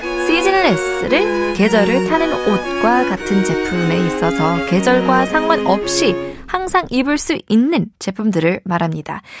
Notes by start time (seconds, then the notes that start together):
0.00 B3 F4 C#5 G#5
0.54 A#3 F#4 F#5
1.04 G#3 F4 B4 G#5
1.55 F#3 F#4 A#4 A#5
2.11 B3 D#5 G#5
2.62 C#4 F4 C#5
2.90 B4
3.16 D#4 F#4 A#4 F#5
3.68 C4 D#4 G#4
4.22 C#4 F5
4.74 F#3 A#4 D#5
4.99 C4
5.13 A#3
5.27 G#3 C4 G#4
5.81 C#3 F4 C#5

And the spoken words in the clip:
seasonless를 계절을 타는 옷과 같은 제품에 있어서 계절과 상관없이 항상 입을 수 있는 제품들을 말합니다.